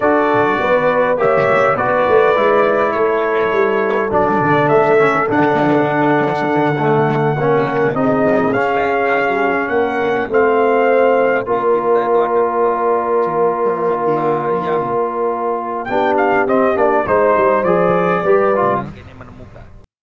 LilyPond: <<
  \new Staff \with { instrumentName = "trumpet" } { \time 4/4 \tempo 4 = 102 d''2 e''4 d''4~ | d''4 cis''2 d''4 | e''4 fis''2.~ | fis''4. dis''4 f''4.~ |
f''8 fis''4 f''2 d''8~ | d''1~ | d''2. g''8 f''8 | dis''8 d''8 c''4 d''2 | }
  \new Staff \with { instrumentName = "horn" } { \time 4/4 a'4 b'4 cis''4 b'4~ | b'4 a'2.~ | a'1~ | a'8 ais'4 gis'2~ gis'8~ |
gis'8 ais'4 c''2 ais'8~ | ais'1~ | ais'2. g'4~ | g'4 c''2 b'4 | }
  \new Staff \with { instrumentName = "trombone" } { \time 4/4 fis'2 g'4 fis'4 | e'2. d'4~ | d'8 cis'8 d'2~ d'8 a8~ | a8 cis'4 dis'4 cis'4.~ |
cis'4. c'2 f'8~ | f'1~ | f'2. d'4 | c'8 d'8 dis'4 gis'4 g'8 f'8 | }
  \new Staff \with { instrumentName = "tuba" } { \time 4/4 d'4 b4 ais4 b8 a8 | gis4 a4 g4 fis8 d8 | a4 d2.~ | d8 ais4 c'4 cis'4.~ |
cis'8 ais4 a2 ais8~ | ais1~ | ais2. b4 | c'8 ais8 gis8 g8 f4 g4 | }
>>